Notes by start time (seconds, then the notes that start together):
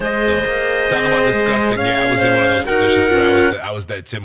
0.00 G#3 G#4 C5 D#5
0.45 A#3
0.90 C4
1.32 G#3
1.75 C#4 C#5 F5
2.18 C5
2.65 D#4 F#4 A#4 F#5
3.08 C#4 F4